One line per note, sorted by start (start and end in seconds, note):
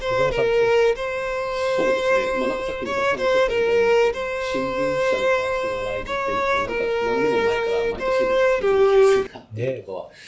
0.00 0.31 C5
0.31 0.95 A#4
0.95 2.85 C5
2.85 3.17 C#5
3.17 3.48 C5
3.48 4.12 A#4
4.13 6.04 C5
6.06 6.67 C#5
6.67 7.95 A#4
7.99 8.61 C5
8.61 9.25 G4